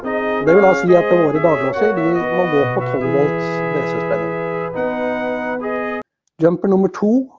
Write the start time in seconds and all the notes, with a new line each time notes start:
0.00 C4 D#4 G#4 D#5
0.44 C#4 F5
0.87 G#3 G#4 C5 D#5
1.31 C#4 C#5 E5
1.73 A#3 F#4 F#5
1.96 E5
2.14 B3 B4 D#5
2.61 B2
2.80 E5
3.01 E3 G#4
4.73 B3 D#4 F#5
5.60 G#4 D#5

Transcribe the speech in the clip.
Det vil da si at våre daglåser de må gå på 12 volts DC-spenning. Jumper nummer to,